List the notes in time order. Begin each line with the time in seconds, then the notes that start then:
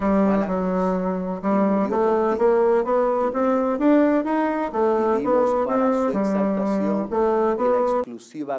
0.00 G3
0.47 F#3
1.42 G3
1.90 A3
2.38 A#3
2.84 B3
3.33 C4
3.78 D4
4.24 D#4
4.72 A3
5.23 B3
5.67 C4
6.12 G3
7.10 A3
7.56 B3